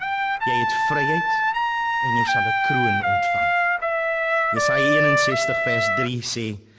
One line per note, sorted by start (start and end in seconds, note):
0.00 0.38 G5
0.40 1.54 A5
1.54 2.27 A#5
2.27 3.02 G5
3.02 3.78 F5
3.81 4.55 E5
4.55 5.31 D5
5.31 6.07 E5